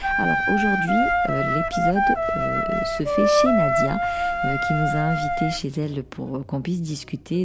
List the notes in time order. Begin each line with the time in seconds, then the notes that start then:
0.02 G5
0.87 F5
1.27 E5
1.71 F5
1.94 G5
2.15 E5
3.04 D5
3.45 E5
3.87 F5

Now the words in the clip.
Alors aujourd'hui, euh, l'épisode euh, se fait chez Nadia, euh, qui nous a invités chez elle pour qu'on puisse discuter.